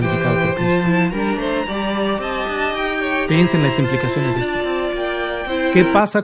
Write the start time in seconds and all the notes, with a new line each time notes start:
0.00 E3 G4 C5 G5
0.56 F3 F4 A5
0.85 E4
1.10 G3 D4 A#4 A#5
1.36 A3 C5
1.67 G3 G4 D5
2.18 C4 D#5 A5
2.47 D4
2.73 D#4 G5
3.00 C#5
3.27 E4 C5 A#5
3.82 F4 A5
4.09 E4
4.38 D4 D5
4.64 C4
4.93 A#3 G5
5.45 C4 E4 C5
5.75 A#4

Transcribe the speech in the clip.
edificado por Cristo. Piensen en las implicaciones de esto. ¿Qué pasa